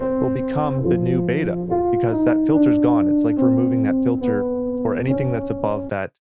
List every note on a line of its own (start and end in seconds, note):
0.00 0.81 C4
0.84 1.68 F3
1.70 2.11 F4
2.11 2.52 D#4
2.52 3.36 D4
3.36 4.21 C4
4.21 5.06 B3
5.07 5.90 C#4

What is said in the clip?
will become the new beta because that filter's gone. It's like removing that filter for anything that's above that